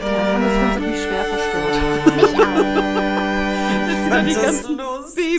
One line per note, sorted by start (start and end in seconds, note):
0.00 0.78 G3
0.00 0.77 A#3
0.00 0.77 A#4
0.00 0.38 D5
0.40 0.78 E5
0.77 4.62 D4
0.77 1.55 D4
0.77 2.33 A4
0.77 2.32 F#5
1.57 2.31 D3
2.31 4.62 G3
2.31 4.62 B4
2.31 4.62 G5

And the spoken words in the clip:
Der Anfang des Films hat mich schwer verstört. Mich auch. als sie da die ganzen lustig.